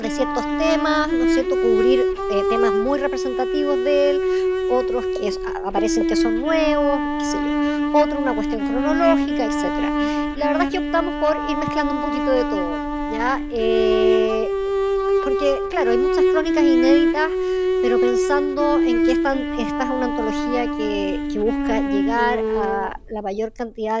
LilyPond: \new Staff \with { instrumentName = "viola" } { \time 4/4 \tempo 4 = 84 d'4. e'8 fis'4 g'4 | fis'1 | e'4 d'2. | cis'4 d'4. cis'8 d'4~ |
d'2. fis'4 | g'2 fis'4 e'4 | fis'2 e'4 d'4~ | d'2 cis'4 a4 | }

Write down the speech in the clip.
De ciertos temas, ¿no es cierto? Cubrir eh, temas muy representativos de él, otros que aparecen que son nuevos, qué sé yo, otro una cuestión cronológica, etc. Y la verdad es que optamos por ir mezclando un poquito de todo, ¿ya? Eh, porque, claro, hay muchas crónicas inéditas, pero pensando en que esta, es una antología que, busca llegar a la mayor cantidad